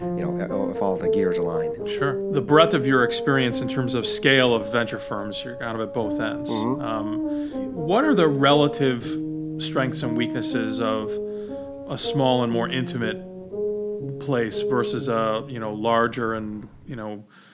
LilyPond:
\new Staff \with { instrumentName = "tuba" } { \time 4/4 \tempo 4 = 120 f4 c'8 ais8 a4 ais8 gis8 | g4 gis4 ais4 c'4 | gis4 cis'2. | d'2 dis'8 d'8 c'8 ais8 |
gis4 ais4 dis2 | dis'4 c'4 gis4 cis'4 | ais4 f4 fis4 gis4 | cis4 gis4 cis2 | }